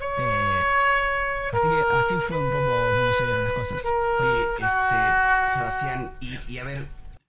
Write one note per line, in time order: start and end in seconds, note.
0.00 1.53 C#5
1.53 2.30 A#4
2.30 3.84 B4
3.84 4.60 A#4
4.60 6.14 F#4